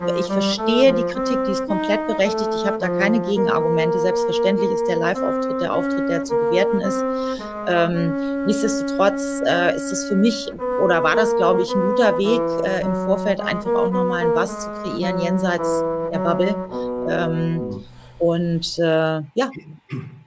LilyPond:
\new Staff \with { instrumentName = "bassoon" } { \time 4/4 \tempo 4 = 108 f8 g8 a8 f8 c'4 dis'4 | a4 f4 ais2~ | ais4~ ais16 c'4 cis'4 ais8.~ | ais16 c'4 gis4 cis'4.~ cis'16~ |
cis'2. b4 | ais4 b4 e4 fis4 | gis8 ais8 b8 ais8 gis4 fis4 | e4 fis4 b,2 | }